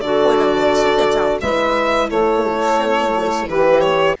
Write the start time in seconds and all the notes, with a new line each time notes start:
0.00 D3 F#4 A4 D5
1.40 G#3 E4 B4 E5
2.09 A3 A4 C#5
3.47 E3 G4 B4
3.81 C#5